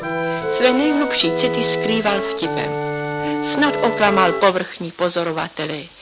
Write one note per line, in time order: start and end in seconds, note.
0.00 0.40 E3
0.00 0.81 E4
0.00 0.40 B4
0.00 0.41 G5
0.40 0.81 A3
0.40 0.79 C5
0.40 1.20 F#5
0.79 1.21 B3
0.79 1.21 D#4
0.79 1.20 B4
1.20 2.01 E3
1.20 2.01 B3
1.20 2.02 G#4
1.20 2.40 E5
2.01 2.41 A3
2.01 2.42 C#4
2.01 3.63 A4
2.41 3.22 D3
2.41 4.02 D4
2.41 3.63 F#5
3.22 3.62 D4
3.62 4.03 G#3
3.62 4.03 B4
3.62 4.41 E5
4.02 4.41 A3
4.02 4.41 C#4
4.02 4.23 A4
4.23 4.41 G4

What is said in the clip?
Své nejhlubší city skrýval vtipem. Snad oklamal povrchní pozorovatele,